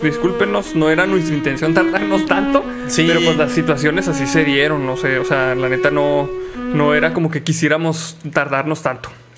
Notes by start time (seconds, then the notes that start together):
0.00 A#3
0.64 D#4
1.63 E4
1.96 D#4
2.27 C#4
2.63 B3
3.91 C#4
4.57 F#4
6.54 B3